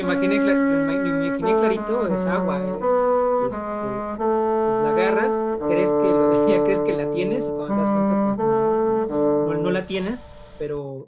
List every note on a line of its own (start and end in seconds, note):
0.00 1.40 C#4
1.40 1.74 A3
1.74 2.08 G#3
2.08 2.77 F#3
2.80 3.49 B3
3.50 4.18 G#3
4.18 5.57 A3
5.58 7.67 D3
7.67 8.36 G3
8.36 9.06 A3
9.07 9.77 D3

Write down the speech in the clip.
imaginé, lo imaginé clarito, es agua, es, este, pues la agarras, crees que lo, ya crees que la tienes y cuando te das cuenta, pues no, ¿eh? no, no, no, la tienes, pero